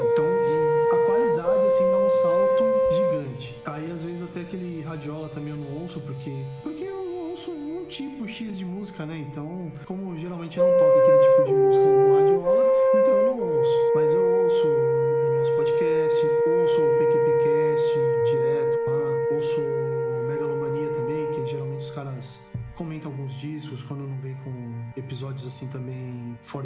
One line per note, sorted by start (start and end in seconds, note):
0.00 1.41 A#4
1.43 3.24 C5
3.24 10.50 A#4
10.56 11.46 C5
11.46 12.40 G4
12.43 13.37 C5
13.38 22.05 A#4